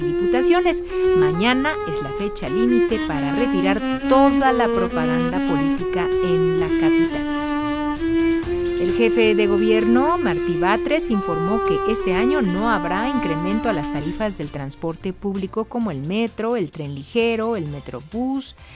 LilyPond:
\new Staff \with { instrumentName = "viola" } { \time 4/4 \tempo 4 = 135 f'2 fis'4 gis'4~ | gis'4. fis'8 f'8 dis'8 cis'4~ | cis'8 c'8 cis'4 ais4 b4 | cis'4 fis'2 e'4 |
d'2 e'4 f'4~ | f'1~ | f'4 g'2 fis'4 | d'1 | }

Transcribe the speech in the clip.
y diputaciones. Mañana es la fecha límite para retirar toda la propaganda política en la capital. El jefe de gobierno, Martí Batres, informó que este año no habrá incremento a las tarifas del transporte público como el metro, el tren ligero, el metrobús,